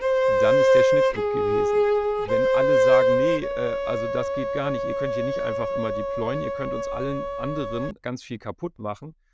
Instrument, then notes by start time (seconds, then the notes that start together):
violin
0.00 C5
1.15 G#4
2.28 C5
3.41 C#5